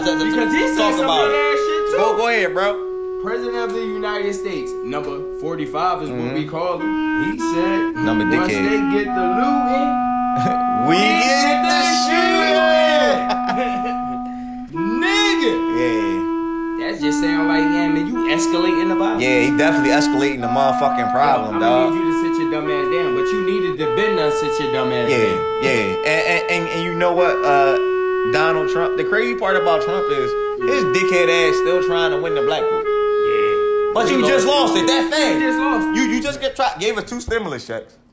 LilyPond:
\new Staff \with { instrumentName = "clarinet" } { \time 4/4 \tempo 4 = 53 dis'4 gis'4 fis'2~ | fis'2 dis'8 e'8 dis'8 cis'8 | b1~ | b4 e'2 d'4 |
e'4 d'4 b4 e'4 | fis'4 a'2. | fis'2 gis'4 fis'4~ | fis'8 gis'16 a'16 gis'4 fis'8 e'8 dis'4 | }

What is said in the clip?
too? T- t- because he said some about good it. ass shit too. Go, go ahead, bro. President of the United States, number 45 is what we call him. He said, Mm-hmm. Number once dickhead. they get the looting, We, get, the shooting. Nigga. Yeah. That's just sound like, yeah, man, you escalating the violence. Yeah, he definitely escalating the motherfucking problem, I'm dog. gonna need you to sit your dumb ass down, but you needed to bend and sit your dumb ass Yeah, down. yeah, and, and and and you know what? Uh, Donald Trump. The crazy part about Trump is his dickhead ass still trying to win the black vote. Yeah. But you just lost that it that fast. You just lost it. You you just get try, gave us two stimulus checks.